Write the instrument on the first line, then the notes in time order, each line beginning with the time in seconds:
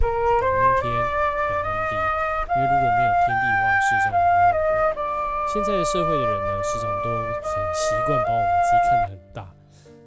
flute
0.01 A#4
0.41 C5
0.81 D5
1.63 D#5
2.47 F5
3.28 G5
4.11 F5
4.52 D#5
4.95 D5
7.42 D#5
8.24 F5